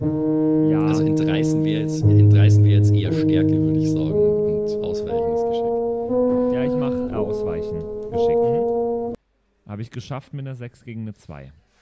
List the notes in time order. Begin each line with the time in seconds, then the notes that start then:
0.00 D#3
2.02 G#2
3.06 D#3
4.08 G#3
5.08 A#3
6.08 B3
7.14 G#3
8.12 A#3